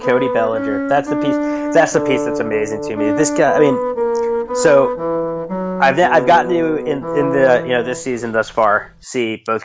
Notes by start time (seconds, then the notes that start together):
0.00 B3
0.51 C#4
1.05 D4
1.91 D3
2.94 D4
3.44 B3
3.95 A#3
4.46 B3
4.96 E3
5.48 F#3
5.98 B2
7.00 E3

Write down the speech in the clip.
Cody Bellinger. That's the piece. That's the piece that's amazing to me. This guy. I mean, so I've I've gotten to in in the you know this season thus far see both